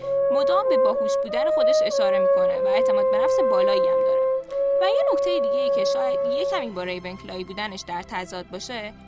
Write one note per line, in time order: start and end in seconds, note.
0.00 0.62 C#5
0.62 0.92 C5
0.92 1.24 C#5
1.27 1.90 D#5
1.90 2.52 C#5
2.52 4.44 C5
4.48 6.71 C#5